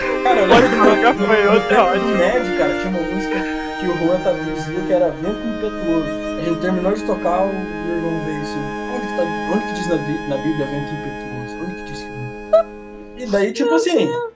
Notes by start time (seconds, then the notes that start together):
0.00 C4 D#4 G4 C5
0.29 D4 F4
0.57 D#4 G4 C5 G5
1.14 G#3 G#4 D5 F5
1.46 A#3
1.72 C4 G4 C5 D#5
2.30 D4 F4 A#4 F5
2.90 D#4 G5
4.06 D#3
5.22 G#3 C5 D#5
6.97 G#5